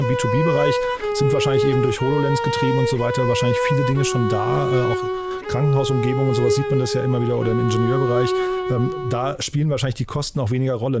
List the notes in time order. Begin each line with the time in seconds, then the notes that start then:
0.00 B4
1.00 G#4
1.98 A#4
2.98 B4
3.94 F#4
5.44 G#4
7.39 F#4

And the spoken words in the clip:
B2B-Bereich sind wahrscheinlich eben durch HoloLens getrieben und so weiter, wahrscheinlich viele Dinge schon da, äh, auch Krankenhausumgebung und sowas sieht man das ja immer wieder oder im Ingenieurbereich. Ähm, da spielen wahrscheinlich die Kosten auch weniger Rolle.